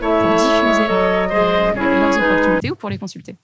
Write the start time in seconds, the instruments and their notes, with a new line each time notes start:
0.00 bassoon A3, clarinet E4, oboe C#5, flute E5
0.64 bassoon G#3
0.84 bassoon F#3, clarinet A4, flute D#5
1.29 clarinet G#4, oboe C5
1.35 bassoon G#3
1.74 bassoon C#4, clarinet E4, oboe G#4, flute C#5
2.18 bassoon G#3, clarinet D#4, flute B4